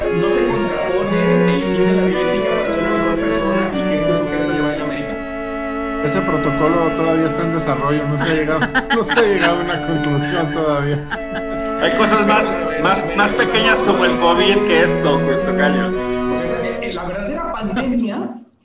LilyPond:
<<
  \new Staff \with { instrumentName = "violin" } { \time 4/4 \tempo 4 = 113 cis''1 | d''4 e''4 cis''4 d''4 | fis''4 e''2.~ | e''1~ |
e''4 fis''2.~ | fis''4 e''2.~ | e''4 fis''8 e''8 dis''2 | cis''2 dis''2 | }
  \new Staff \with { instrumentName = "violin" } { \time 4/4 gis'4 ais'4 b'4 ais'4 | b'2 a'2~ | a'1~ | a'1~ |
a'1~ | a'1~ | a'4 fis'2 gis'4~ | gis'4 fis'2. | }
  \new Staff \with { instrumentName = "viola" } { \time 4/4 f'4. fis'8 gis'4 fis'4~ | fis'4 e'2 d'4~ | d'4 cis'2.~ | cis'1~ |
cis'4 d'2.~ | d'4 cis'2.~ | cis'2 b2~ | b4 ais4 b4 ais4 | }
  \new Staff \with { instrumentName = "cello" } { \time 4/4 cis'8 c'8 ais4 f4 fis4 | b8 a8 gis4 a8 g8 fis8 e8 | d4 a2.~ | a1~ |
a4 d2.~ | d4 a2.~ | a4 ais4 b4 gis4 | e4 fis4 b,2 | }
>>